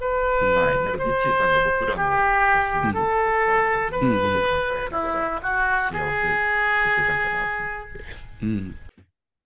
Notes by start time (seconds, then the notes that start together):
0.00 B4
0.98 C5
1.96 G4
2.93 A4
3.91 B4
4.90 E4
5.42 F#4
5.93 G#4